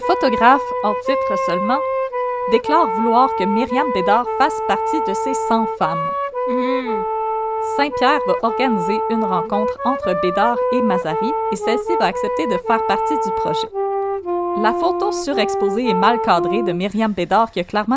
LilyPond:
\new Staff \with { instrumentName = "saxophone" } { \time 4/4 \tempo 4 = 114 b'2 c''2 | b'4 a'2 b'4 | a'2. cis''4 | b'4 a'2 b'4 |
a'2 b'8 cis''8 d''4 | b'4 a'4 gis'8 a'8 b'4 | a'2 g'4 f'4~ | f'4 g'4 a'4 f'4 | }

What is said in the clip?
photographe, en titre seulement, déclare vouloir que Myriam Bédard fasse partie de ces 100 femmes. Mhm. Saint-Pierre va organiser une rencontre entre Bédard et Mazari et celle-ci va accepter de faire partie du projet. La photo surexposée et mal cadrée de Myriam Bédard, qui a clairement